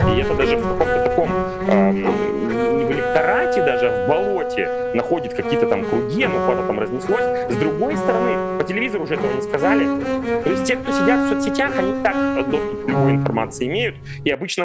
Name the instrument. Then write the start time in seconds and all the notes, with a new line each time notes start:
double bass
0.00 F#3
0.20 G#3
0.43 A#3
0.60 F#3
0.83 B3
1.25 F#3
1.63 G3
2.09 G#3
2.51 A#3
2.94 B3
5.43 A#3
5.81 G#3
6.24 F#3
7.08 B3
7.51 G#3
7.92 F#3
9.19 G#3
9.59 C#4
10.01 C4
10.23 A#3
10.42 C4
10.84 C#4
11.68 C4
12.09 C#4
12.49 G#3
12.91 C#3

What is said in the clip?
И это даже в каком-то таком, эм, не в электорате даже, а в болоте находит какие-то там круги, ну куда-то там разнеслось. С другой стороны, по телевизору уже этого не сказали, то есть mm-hmm. те, кто сидят в соцсетях, они так э, доступ к любой информации имеют и обычно